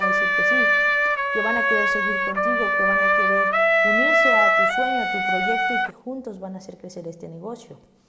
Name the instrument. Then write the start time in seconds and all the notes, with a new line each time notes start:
trumpet
0.00 D5
1.16 C#5
2.35 D5
3.52 E5
4.69 F#5